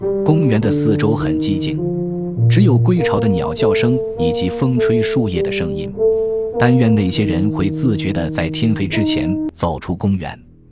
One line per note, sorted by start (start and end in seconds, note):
0.01 0.60 G3
0.61 1.19 D3
1.19 1.77 D#3
1.77 2.36 F3
2.36 2.95 A#2
2.98 3.57 A#3
3.57 4.16 A3
4.16 4.75 A#3
4.75 5.33 A3
5.33 5.92 G3
5.97 6.53 A3
6.53 7.12 A#3
7.12 8.90 D#3
8.92 9.49 D#4